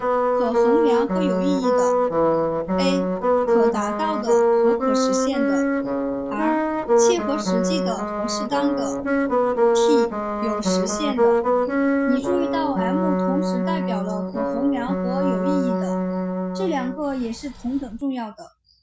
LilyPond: \new Staff \with { instrumentName = "bassoon" } { \time 4/4 \tempo 4 = 113 b4 ais4 fis4 b4 | e4 fis4 b8 ais8 gis4 | ais4 c'4 cis'4 cis4 | dis'4 ais8 gis8 fis4 gis4 |
cis4 cis'8 b8 ais4 gis4 | fis8 gis8 ais8 b8 cis'4 cis4 | fis2. cis4 | fis1 | }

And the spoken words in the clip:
可衡量和有意义的，A 可达到的和可实现的，R 切合实际的和适当的，T 有实现的。你注意到 M 同时代表了可衡量和有意义的，这两个也是同等重要的。